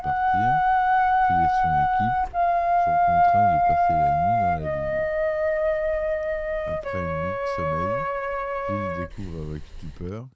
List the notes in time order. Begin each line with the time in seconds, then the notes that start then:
0.00 F#5
2.33 F5
4.57 D#5
6.83 C#5